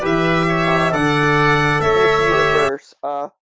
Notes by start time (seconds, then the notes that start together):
0.00 E3 G4 B4 E5
0.48 C#5
0.90 D3 A4 D5 F#5
1.79 A3 C#5 E5
2.30 G4